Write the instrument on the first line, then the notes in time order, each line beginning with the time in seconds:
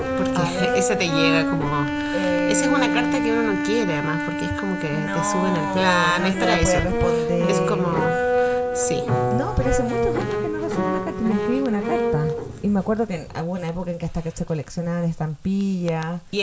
double bass
0.00 C4
0.55 B3
1.06 C#4
1.63 D4
5.78 D#4
6.34 E4
6.87 A#3
7.40 F#3
7.99 B3
9.09 B2
9.63 B3
9.88 A#3
10.17 G#3
10.74 F#3
11.29 G#3
11.82 A#3